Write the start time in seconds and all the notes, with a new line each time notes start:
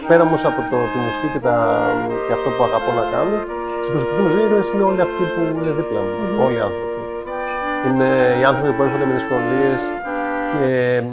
0.00 D#4 A#4 G5
0.69 G#3 C5 G#5
1.41 A#3 D4 A#4 F5
2.08 G4 C5 D#5
2.76 A3 F4 F5
3.10 D#5
3.46 A#3 A#4 D5
4.85 A3 C5
5.54 A#3 A#4 D5
7.23 B3 D5 G5
7.61 D4
7.93 C4 D#4 C5
8.30 D4 A#4
8.46 D#4
8.62 C#4 E4 A4
9.29 D4 F4 F5
10.02 B3 D4 G4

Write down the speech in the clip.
Πέρα όμως από το, τη μουσική και, τα, και αυτό που αγαπώ να κάνω, στην προσωπική μου ζωή οι ήρωες είναι όλοι αυτοί που είναι δίπλα μου. Όλοι οι άνθρωποι. Είναι οι άνθρωποι που έρχονται με δυσκολίες και